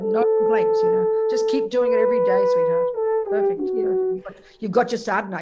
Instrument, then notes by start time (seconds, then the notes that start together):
horn
0.00 A4
1.72 B4
2.94 A4
3.26 G4
3.58 F#4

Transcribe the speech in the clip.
No complaints, you know. Just keep doing it every day, sweetheart. Perfect. Perfect. You've got, you've got your sadhana.